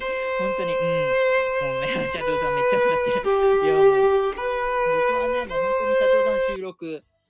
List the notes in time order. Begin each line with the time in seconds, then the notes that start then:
0.00 C5
2.19 B4
3.24 G4
4.36 B4
5.48 C5